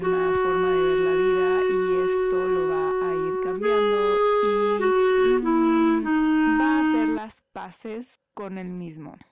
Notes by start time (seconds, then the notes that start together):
0.01 F#4
3.60 G#4
4.79 F#4
5.42 E4
6.02 D#4